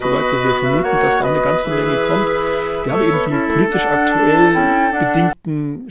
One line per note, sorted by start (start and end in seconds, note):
0.00 0.41 B2
0.00 1.61 F#4
0.00 0.82 B4
0.00 0.61 D#5
0.42 0.83 B3
0.62 0.83 E5
0.83 1.21 A#3
0.83 1.24 C#5
0.83 1.23 F#5
1.21 1.62 B3
1.21 2.87 B4
1.21 1.62 D#5
1.62 2.87 E3
1.62 2.90 G#4
1.62 3.68 E5
2.87 3.10 A3
2.87 3.29 A4
2.87 3.28 C#5
3.11 3.30 B3
3.29 3.47 C#4
3.29 3.67 E4
3.29 5.33 A4
3.47 3.68 A3
3.67 4.49 D4
3.67 4.53 D4
3.67 4.10 F#5
4.10 4.51 A5
4.50 4.91 C#4
4.50 4.91 E4
4.50 4.92 G5
4.91 5.32 D4
4.91 5.33 F#5